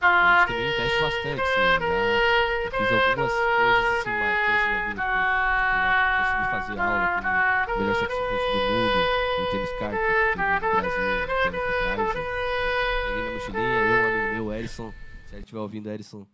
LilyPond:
\new Staff \with { instrumentName = "oboe" } { \time 4/4 \tempo 4 = 133 f'4 ais'2 c''4 | ais'2 c''4 ais'4~ | ais'4 gis'2 fis'4~ | fis'2. f'4 |
fis'4 ais'4 b'2~ | b'2 a'4 g'8 a'8 | b'4 c''8 b'4 a'8 b'4~ | b'2 a'2 | }